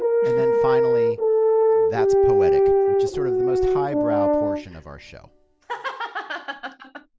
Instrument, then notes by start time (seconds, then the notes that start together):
horn
0.00 A#4
1.18 A4
1.94 G4
3.12 F#4
3.89 D4